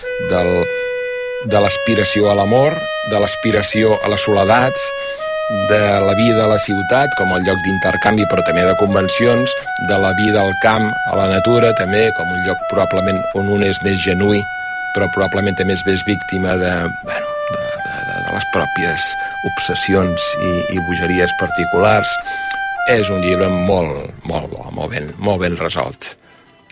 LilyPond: \new Staff \with { instrumentName = "clarinet" } { \time 4/4 \tempo 4 = 81 b'2 cis''4 dis''4~ | dis''4 cis''2 dis''4 | e''4 fis''4 gis''4 e''4 | cis''4 fis''4 g''8 fis''8 e''4 |
fis''4 e''4 fis''2~ | fis''2. d''4 | g''2. d''4 | g''4 f''4 g''8. f''16 dis''4 | }